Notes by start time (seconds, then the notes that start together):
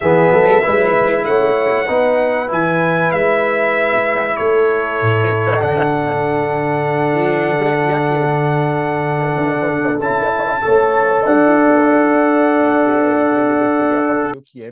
0.00 E3 B3 G#4 E5
0.30 F#3 A4
0.62 G#3 E4 B4
1.24 A3 C#5 F#5
1.86 B3 D#4 B4
2.47 E3 E4 G#5
3.11 G#3 E5
4.36 A3 A4 C#5
5.01 A2
5.61 D3 D4 F#5
9.37 D4
9.99 C#4 E4 A5
10.61 A3 A4 C#5
11.25 D4 D5 F#5